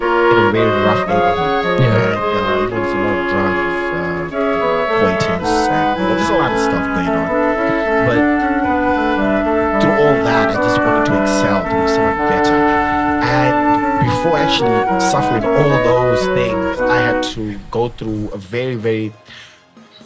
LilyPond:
<<
  \new Staff \with { instrumentName = "flute" } { \time 4/4 \tempo 4 = 111 cis''4 dis''4 f''8 fis''8 dis''4~ | dis''4 cis''2. | e''2 fis''4 gis''4~ | gis''4 e''2 fis''4~ |
fis''4 e''2~ e''8 d''8~ | d''8 e''2 fis''4.~ | fis''8 a''4. gis''4 fis''4~ | fis''8 e''8 dis''4 cis''4 b'4 | }
  \new Staff \with { instrumentName = "oboe" } { \time 4/4 ais'4 c''4 cis''2 | c''4 gis'2. | cis''2 b'2~ | b'4 a'2. |
b'4. a'4. g'8 fis'8~ | fis'8 b'4 a'2~ a'8~ | a'2 b'4 cis''8 ais'8 | b'8 cis''4 b'4 ais'8 fis'4 | }
  \new Staff \with { instrumentName = "clarinet" } { \time 4/4 f'4 fis'4 gis'4. ais'8 | gis'8 fis'8 f'2. | gis'4 a'4 dis'4 e'4 | cis'4. d'8 e'8 cis'8 d'4~ |
d'2~ d'8 cis'4 d'8~ | d'4. cis'4 d'4.~ | d'2~ d'8 e'8 fis'8 e'8 | dis'8 cis'8 dis'16 e'16 fis'4 e'8 dis'4 | }
  \new Staff \with { instrumentName = "bassoon" } { \time 4/4 ais4 gis8 fis8 f8 cis8 f8 fis8 | gis4 cis2. | cis'8 b8 a8 gis8 a8 gis8 fis8 e8 | a8 gis8 a8 b8 cis'8 a8 d'8 cis'8 |
b8 a8 g8 a8 g8 a4 b8 | a8 g4 a4 d4.~ | d8 d'4 cis'8 b8 cis'8 ais8 fis8 | gis8 ais8 b4 fis4 b,4 | }
>>